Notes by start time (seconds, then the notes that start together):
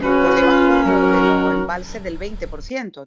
0.00 C#3 C#4 F#4 B4
0.41 F4
0.84 F#3 F#4 A#4